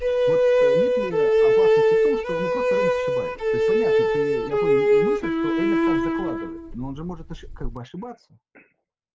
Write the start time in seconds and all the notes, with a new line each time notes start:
0.00 B4
1.10 A4
2.23 B4
3.39 A4
4.49 G#4
5.21 E4